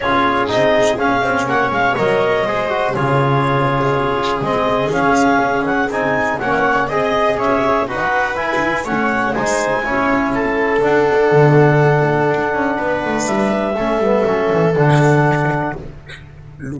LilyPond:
<<
  \new Staff \with { instrumentName = "clarinet" } { \time 4/4 \tempo 4 = 122 cis''4 dis''4 f''4 fis''8 f''8 | dis''2 cis''2~ | cis''4 dis''4 f''4. fis''8 | gis''4 fis''4 dis''4 e''4 |
fis''4 gis''4 fis''4 gis''4~ | gis''4 a''4 fis''2~ | fis''2. e''4~ | e''2 fis''2 | }
  \new Staff \with { instrumentName = "viola" } { \time 4/4 gis'2. cis''4~ | cis''4 c''4 gis'2~ | gis'1~ | gis'4 cis''4 dis''4 cis''4 |
b'2 cis''4 c''4 | cis''4 a'2.~ | a'2 b'2 | a'1 | }
  \new Staff \with { instrumentName = "trombone" } { \time 4/4 f'4 dis'4 cis'2 | ais'4 gis'8 fis'8 f'2~ | f'4 c'4 cis'2 | dis'4 cis'4 gis'2 |
fis'4 e'4 cis'4 dis'4 | e'2 d'2~ | d'1 | cis'8 b8 cis'4 d'2 | }
  \new Staff \with { instrumentName = "double bass" } { \time 4/4 cis'4 c'4 cis'8 c'8 ais8 gis8 | fis4 gis4 cis2~ | cis4 gis4 cis'2 | c'4 ais4 c'4 cis'4 |
dis'4 e'4 a4 gis4 | cis'2 d'4 d4~ | d4 d'8 cis'8 b8 a8 g4 | a8 g8 fis8 e8 d2 | }
>>